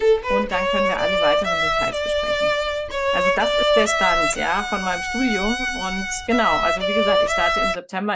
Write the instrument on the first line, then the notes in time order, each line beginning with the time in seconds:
violin
0.00 A4
0.23 B4
0.50 C#5
0.98 D5
1.44 E5
1.92 D5
2.91 C#5
3.40 D5
3.86 E5
4.35 F#5
6.30 E5
6.80 D5
7.27 E5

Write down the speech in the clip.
und dann können wir alle weiteren Details besprechen. Also das ist der Stand, ja, von meinem Studium. Und genau, also wie gesagt, ich starte im September.